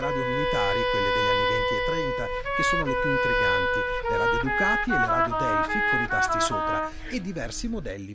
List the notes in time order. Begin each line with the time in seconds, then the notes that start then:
0.00 B4
2.44 C#5
2.85 B4
4.03 A#4
4.45 G#4
4.89 F#4
5.07 E4
5.30 D#4
5.68 G#4
6.09 F#4
6.27 E4
6.50 D#4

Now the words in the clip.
radio militari, quelle degli anni 20 e 30, che sono le più intriganti, le radio Ducati e le radio Delphi con i tasti sopra e diversi modelli